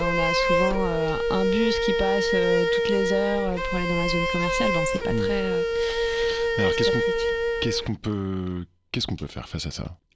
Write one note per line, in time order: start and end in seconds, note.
0.00 0.71 C5
0.73 3.56 A#4
3.56 4.99 C5
5.00 7.86 A#4